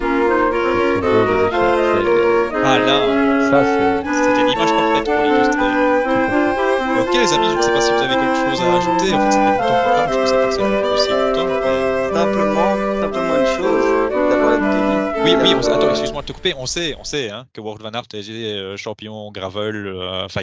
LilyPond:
<<
  \new Staff \with { instrumentName = "flute" } { \time 4/4 \tempo 4 = 119 ais'8 c''8 cis''4 dis''4 f''8 dis''8 | cis''4 dis''4 e''4 fis''4 | gis''4 a''4 fis''4 g''4~ | g''2 a''4 g''4~ |
g''4 a''4 g''4 f''4 | e''4 d''4 e''2 | d''2 e''4 c''4 | d''4 e''2 d''4 | }
  \new Staff \with { instrumentName = "violin" } { \time 4/4 f'4 ais'4 a'8 ais'8 c''4 | ais'4 gis'2 a'4 | b'4 cis''4 a'4 b'4 | c''2. d''4 |
c''2 b'4 c''8. d''16 | c''4 b'8 d''4 c''16 b'16 c''4 | b'2 c''4 g'4 | fis'4 b'4 a'8 g'8 fis'4 | }
  \new Staff \with { instrumentName = "clarinet" } { \time 4/4 cis'8 dis'8 f'4 fis'4 f'4~ | f'4 dis'4 cis'2 | d'4 e'4 d'2 | e'8 f'8 g'8 e'8 f'2 |
e'4 f'8 e'8 d'4 a'4 | g'1~ | g'2. e'4 | d'2 cis'4 a4 | }
  \new Staff \with { instrumentName = "bassoon" } { \time 4/4 ais4~ ais16 c'16 cis'8 c'8 ais8 a4 | ais4 c'4 cis'2 | b4 a4 d'8 c'8 b4 | c'8 d'8 e'8 c'8 f'8 a8 ais4 |
c'4 f4 g4 a8 b8 | c'4 g8 b8 c'4 c4 | g2 c'4 a4 | b8 a8 g4 a4 d4 | }
>>